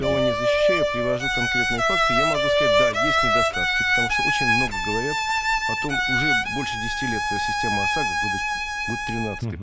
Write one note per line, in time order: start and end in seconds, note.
0.02 1.19 D5
1.19 1.78 F#5
1.78 2.34 E5
2.34 2.93 D5
2.93 3.52 E5
3.53 4.09 F#5
4.09 4.68 G#5
4.71 5.88 A5
5.89 6.45 F#5
6.45 9.39 G#5